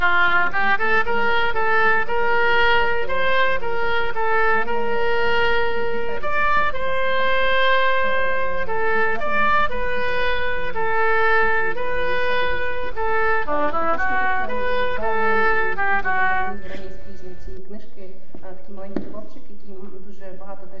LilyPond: \new Staff \with { instrumentName = "oboe" } { \time 4/4 \tempo 4 = 116 f'4 g'8 a'8 ais'4 a'4 | ais'2 c''4 ais'4 | a'4 ais'2. | d''4 c''2.~ |
c''8. a'4 d''4 b'4~ b'16~ | b'8. a'2 b'4~ b'16~ | b'4 a'4 d'8 e'8 fis'4 | b'4 a'4. g'8 fis'4 | }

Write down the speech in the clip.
е, І тому для мене також дуже важливий той розворот, де е, митрополит з пластунами е, ві- вітається з Богом, власне, так то, то е, дуже гарно ми власне відвідали м, всі ті е, місця, де був Шептицький. Е, І також ми тут ем, ввели такий ніби головний герой наскрізний цієї книжки, е, такий маленький хлопчик, який дуже багато де